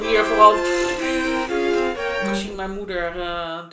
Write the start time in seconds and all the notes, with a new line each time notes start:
0.00 E4 G4 C5 G5
0.49 F4 A5
0.97 C4 E4 G5
1.25 A#4
1.46 C#4 F4 G#4 F5
1.74 C4
1.94 A#3 A#4 C#5 G5
2.21 G3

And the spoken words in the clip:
hier vooral... Gezien mijn moeder uh,